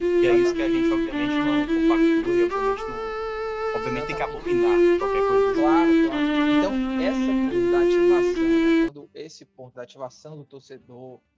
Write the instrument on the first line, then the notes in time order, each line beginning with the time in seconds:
viola
0.00 F4
0.54 E4
1.11 D4
1.67 E4
2.25 F4
2.50 G4
2.77 A4
4.45 F4
4.99 G4
5.54 E4
6.11 D4
6.66 C4
7.51 F4
8.36 E4